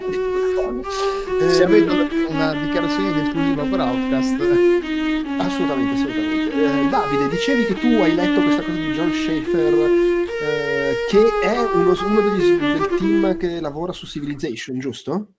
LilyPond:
\new Staff \with { instrumentName = "viola" } { \time 4/4 \tempo 4 = 143 fis'2 g'4 fis'4 | e'8 d'8 e'8 cis'8 d'2 | cis'8 c'2 f'4 dis'8~ | dis'8 cis'2 dis'4 cis'8~ |
cis'8 gis'4 ais'4 dis'4 d'8~ | d'8 dis'2 f'4.~ | f'8 ais'2 gis'4 g'8~ | g'8 gis'4 f'8 d'8 g'16 f'16 e'4 | }